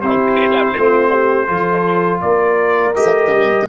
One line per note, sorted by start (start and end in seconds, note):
0.00 0.75 C4
0.00 0.75 E4
0.00 0.74 G4
0.00 2.20 C5
0.75 1.48 A3
0.75 1.47 C4
0.75 1.10 F4
1.10 1.46 G4
1.47 2.21 F3
1.47 2.93 F4
1.47 2.21 A4
2.21 2.95 A#3
2.21 3.66 A#4
2.21 2.94 D5
2.95 3.30 A3
2.95 3.66 G4
2.95 3.66 D#5
3.30 3.66 G3